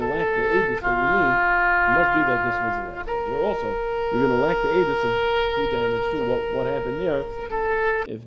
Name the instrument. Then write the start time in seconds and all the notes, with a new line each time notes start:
oboe
0.00 A4
0.81 F4
3.07 A#4
7.49 A4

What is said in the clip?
lack the edus that you need. It must be that this was allowed. So here also, you're going to lack the edus of who damaged who, what what happened there, if